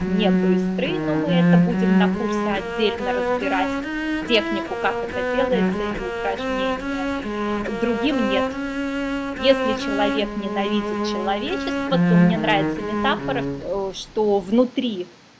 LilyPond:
\new Staff \with { instrumentName = "cello" } { \time 4/4 \tempo 4 = 141 fis2 dis4 f4 | fis4 gis4 ais4 b4 | cis'4 dis'4 e'4 ais4 | b4 fis8 gis8 ais4 c'4 |
cis'4 gis4 ais4 c'4 | cis'2 c'4 cis'4 | gis2. cis'4 | f4 dis4 gis4 cis4 | }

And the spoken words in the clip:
не быстрый, но мы это будем на курсе отдельно разбирать технику, как это делается и упражнения. Другим нет. Если человек ненавидит человечество, то мне нравится метафора, э, что внутри